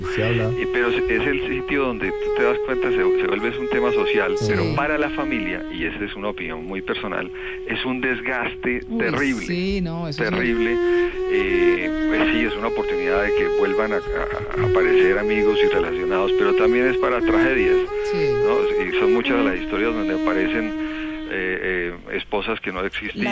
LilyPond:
\new Staff \with { instrumentName = "viola" } { \time 4/4 \tempo 4 = 89 fis'2. gis'4 | fis'4 gis'2 dis'4~ | dis'4 fis'2.~ | fis'2.~ fis'8 f'8~ |
f'8 fis'8 f'8 dis'4 gis'4.~ | gis'4. fis'4 gis'4 fis'8~ | fis'4. e'8 fis'8 gis'4. | fis'8 cis'8 dis'2. | }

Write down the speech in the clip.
Y se habla. Eh, pero es el sitio donde tú te das cuenta, se, se vuelve un tema social, Sí. pero para la familia, y esa es una opinión muy personal, es un desgaste Uy, terrible sí, no, eso es terrible. Eh, pues sí, es una oportunidad de que vuelvan a, a- a aparecer amigos y relacionados, pero también es para tragedias. Sí. ¿no? Y son muchas de las historias donde aparecen eh, eh, esposas que no existían.